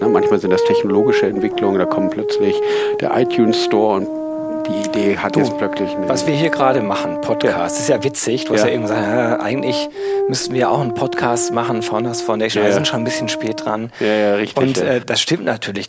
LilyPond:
\new Staff \with { instrumentName = "horn" } { \time 4/4 \tempo 4 = 139 gis'4 ais'4 gis'4 fis'8 f'8 | dis'4 gis'2 f'4~ | f'4 dis'2. | d'1~ |
d'2. dis'4~ | dis'2 d'4 g'4 | f'1~ | f'4 dis'2. | }